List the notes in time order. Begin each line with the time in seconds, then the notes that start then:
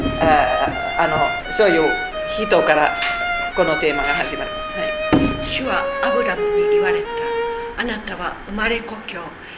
0.00 D#5
0.72 F5
1.43 F#5
2.12 D#5
2.81 F5
3.51 F#5
3.89 F5
4.22 D#5
5.65 C#5
6.35 G#4
7.04 A#4